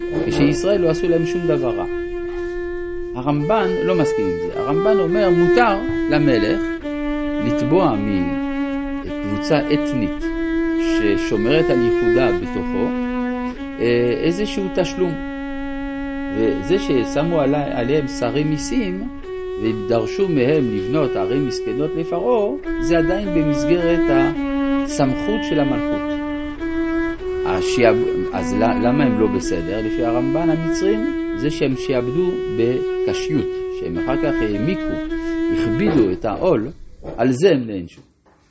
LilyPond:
\new Staff \with { instrumentName = "viola" } { \time 4/4 \tempo 4 = 53 f'2. a'4 | g'8 f'8 e'4 d'4 cis'4 | d'4 e'4 f'4 b4 | cis'1~ |
cis'4 fis'2. | e'8 d'8 e'8 cis'8 d'4. e'8 | fis'4 b4 e'2 | fis'2 e'8 dis'8 e'4 | }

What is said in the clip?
כשישראל לא עשו להם שום דבר רע. הרמב"ן לא מסכים עם זה. הרמב"ן אומר, מותר למלך לתבוע מקבוצה אתנית ששומרת על ייחודה בתוכו אה, איזשהו תשלום. וזה ששמו עליהם שרי מיסים ודרשו מהם לבנות ערים מסכנות לפרעה, זה עדיין במסגרת הסמכות של המלכות. השיעב... אז למה הם לא בסדר? לפי הרמב"ן המצרים, זה שהם שיעבדו בקשיות, שהם אחר כך העמיקו, הכבידו את העול, על זה הם נענשו.